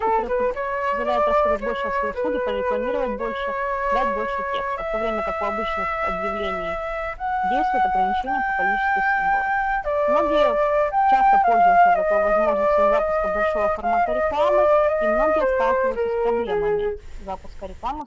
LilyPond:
\new Staff \with { instrumentName = "flute" } { \time 4/4 \tempo 4 = 113 a'8 b'8 cis''4 d''4 cis''4 | b'2 cis''2~ | cis''4 e''2.~ | e''4. fis''2 g''8~ |
g''2~ g''8 d''4.~ | d''8 g''4 f''4 dis''4 d''8~ | d''8 dis''4. f''8 dis''8 d''4 | dis''4 c''4 ais'4 gis'4 | }